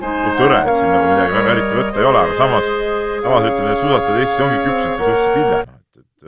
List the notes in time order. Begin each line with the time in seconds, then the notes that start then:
0.00 G#3 D#4 C5 G#5
0.34 F#5
0.63 A#3 C#4 C#5 F5
1.28 G3 A#4 D#5
1.92 G#3 G#4 C5
3.22 C#3 C#5 F5
4.37 C#4
4.65 C4
4.97 A#3 A#4 F#5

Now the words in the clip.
suht hõre, et siin nagu midagi väga eriti võtta ei ole, aga samas, samas ütleme, need suusatajad Eestis ongi küpsenud ka suhteliselt hilja, noh,